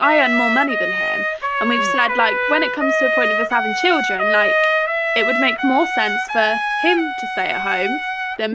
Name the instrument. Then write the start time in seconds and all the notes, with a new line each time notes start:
trumpet
0.02 E5
0.68 D#5
1.41 C#5
2.07 B4
2.79 D#5
3.49 F#5
4.18 D#5
4.87 E5
5.58 F#5
6.28 G#5
6.97 F#5